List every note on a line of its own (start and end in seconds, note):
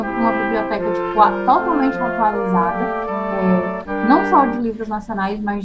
0.00 0.76 C3
0.00 0.76 E4
0.00 0.78 G4
0.00 2.31 C5
0.76 1.15 F3
0.76 1.53 F4
0.76 1.15 A4
1.15 1.55 G3
1.15 1.53 A#4
1.53 1.92 A3
1.53 1.94 C4
1.53 2.67 F4
1.92 2.30 F3
1.92 2.33 A3
2.31 2.69 A#3
2.31 3.09 A#3
2.31 3.84 D5
2.67 3.08 A3
2.67 3.05 G4
3.05 3.45 G3
3.05 3.85 A3
3.05 3.82 A4
3.45 3.84 F#3
3.85 4.62 G3
3.85 4.62 D4
3.85 4.63 G4
3.85 4.62 A#4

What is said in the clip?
uma biblioteca, tipo, totalmente atualizada, é, não só de livros nacionais, mas